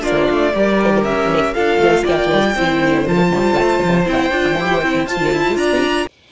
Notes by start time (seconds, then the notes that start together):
0.00 A#3 D4 F4 D5
0.29 A3
0.54 G3 G4 A#4
1.03 C#4 E5
1.53 D4 F4 A4 F5
1.78 A3
2.03 A#3 D5 G5
2.32 G3
2.55 C4 E4 C5
3.05 F3 F4 A5
3.34 G3
3.54 A3
3.82 F3
4.05 C4 E4 G5
4.30 D4 F4
4.57 E4 G4
4.82 C4 E4
5.06 F4 A5
5.32 E4
5.55 D4 D5 A#5